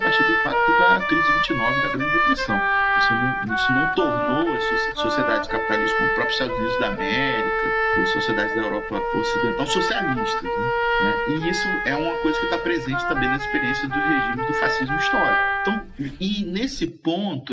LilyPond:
\new Staff \with { instrumentName = "oboe" } { \time 4/4 \tempo 4 = 121 a'4 ais'4 d''4 cis''4 | d''8. c''16 g'2 fis'4 | d'4 a'4 d'4 a'4~ | a'4 b'4 a'2~ |
a'2 ais'4. a'8 | g'8 a'8 ais'2 gis'4 | ais'2 f'8 g'8 gis'4 | g'4 a'4 g'2 | }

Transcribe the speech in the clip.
partir do impacto da crise de 29 da Grande Depressão. Isso não, isso não tornou as sociedades capitalistas como os próprios Estados Unidos da América ou sociedades da Europa Ocidental socialistas. Né? né? E isso é uma coisa que está presente também na experiência dos regimes do fascismo histórico. Então, e nesse ponto